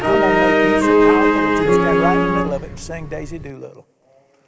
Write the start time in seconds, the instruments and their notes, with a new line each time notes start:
0.00 tuba G3, cello D#4, violin A#4, trumpet D#5
0.80 tuba G#3, violin G#4, trumpet C5
1.66 tuba F3, cello C#4, trumpet C#5